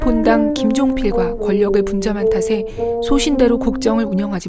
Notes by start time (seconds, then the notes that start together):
0.00 D#4
0.28 D4
0.56 C4
1.10 A#3
1.37 G#3
1.64 G3
2.18 A3
2.77 A#3
3.31 C4
3.85 C#4